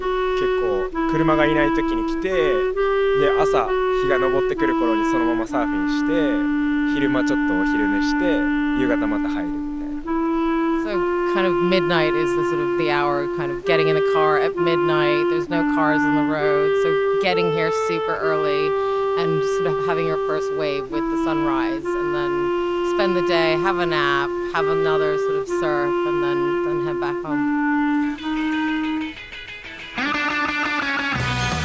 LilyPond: \new Staff \with { instrumentName = "clarinet" } { \time 4/4 \tempo 4 = 66 fis'4 e'4. fis'8 g'4 | fis'4 e'4 d'2~ | d'2. e'4 | f'2. g'4 |
f'4 d'4 g'4 a'4 | g'2. e'4 | f'2. g'4 | f'2 d'4 dis'4 | }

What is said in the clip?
結構車がいない時に来てで朝日が昇ってくる頃にそのままサーフィンして昼間ちょっとお昼寝して夕方また入るみたいな。So kind of midnight is the sort of the hour kind of getting in the car at midnight. There's no cars on the road. So getting here super early and sort of having your first wave with the sunrise and then spend the day, have a nap, have another sort of surf and then then head back home.